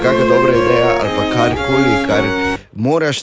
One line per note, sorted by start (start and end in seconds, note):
0.00 0.51 A3
0.00 1.03 F4
0.00 0.52 C5
0.00 0.80 C5
0.51 1.03 A#3
0.51 1.03 C#5
0.81 1.03 A#4
1.03 1.54 C4
1.03 1.57 D#4
1.03 1.28 G#4
1.03 1.54 D#5
1.29 1.52 F#4
1.52 2.56 C#4
1.52 2.08 C#4
1.52 2.04 G#4
1.52 2.07 F5
2.08 2.56 F#3
2.08 2.56 A#4
2.08 2.56 F#5